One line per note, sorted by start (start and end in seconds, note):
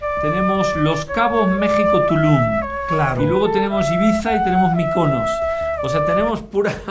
0.00 1.06 D5
1.07 1.59 C#5
1.59 2.08 D5
2.08 2.61 E5
2.61 3.14 C#5
3.17 3.43 B4
3.43 3.69 A4
3.69 4.22 E5
4.24 4.74 F#5
4.74 5.77 E5
5.77 6.30 D5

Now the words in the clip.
tenemos Los Cabos, México, Tulum. Claro. Y luego tenemos Ibiza y tenemos Miconos. O sea, tenemos pura,